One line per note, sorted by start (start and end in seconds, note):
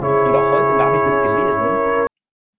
0.00 1.05 C#3
0.00 2.07 E4
0.00 1.58 G#4
0.00 2.07 C#5
1.05 2.07 C#4
1.60 2.07 A#4